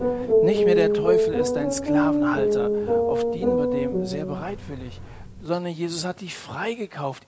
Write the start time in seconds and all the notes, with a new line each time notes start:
0.00 B3
0.28 A3
0.53 G#3
1.04 A3
1.34 B3
1.60 C#4
1.86 D4
2.34 G#3
2.87 A#3
3.41 B3
3.92 F#3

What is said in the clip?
Nicht mehr der Teufel ist dein Sklavenhalter. Oft dienen wir dem sehr bereitwillig. Sondern Jesus hat dich freigekauft.